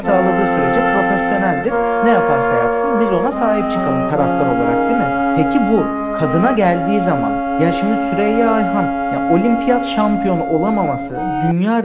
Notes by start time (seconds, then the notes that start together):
0.00 F3 C4 A4 F5
1.65 A#3 F4 C#5
3.29 G#3 C4 G#4 D#5
3.73 F#3
4.12 F3 C#4 F5
4.57 D#3
4.96 C#3
5.75 G#3 D#5
6.16 C4
6.58 C#3 C#4 F5
11.11 D#4 F#5